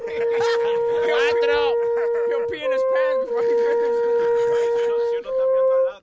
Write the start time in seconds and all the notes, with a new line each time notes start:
0.00 A#4
2.61 C5
3.27 A#4
5.25 C5